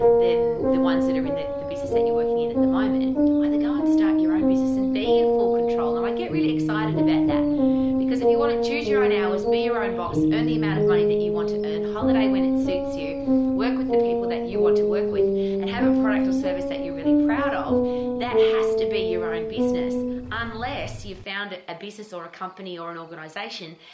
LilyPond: \new Staff \with { instrumentName = "tuba" } { \time 4/4 \tempo 4 = 95 ais4 c'4 cis'4 ais4 | c'4 d'4 dis'4 c'4 | ais2 dis4 dis'8 d'8 | c'4 ais4 gis4 ais4 |
dis4 gis2 c'4 | cis'4 c'4 ais4 gis4 | g4 c'4 cis'4 d'8 cis'8 | b4 a2 b4 | }